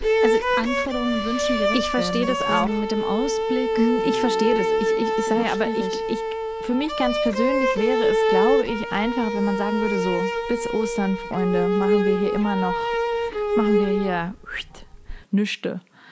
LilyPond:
\new Staff \with { instrumentName = "violin" } { \time 4/4 \tempo 4 = 135 a'4 b'8 cis''8 d''2~ | d''4 cis''4 a'2~ | a'1~ | a'2.~ a'8 d''8~ |
d''8 c''4 a'2 ais'8~ | ais'1~ | ais'4. gis'2~ gis'8 | ais'2 gis'2 | }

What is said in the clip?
also Anforderungen und Wünschen gerecht Ich verstehe werden. das auch. Mit dem Ausblick. Ich verstehe das. Ich, ich, ich sage ja, aber ich, ich für mich ganz persönlich wäre es, glaube ich, einfacher, wenn man sagen würde, so, bis Ostern, Freunde, machen wir hier immer noch, machen wir hier nüchte.